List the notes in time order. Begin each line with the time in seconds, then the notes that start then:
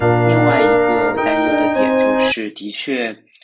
0.00 A#2 D4 A#4 F5
0.57 A#3
1.16 D#4 G5
1.48 D4
1.73 C4 C5 G#5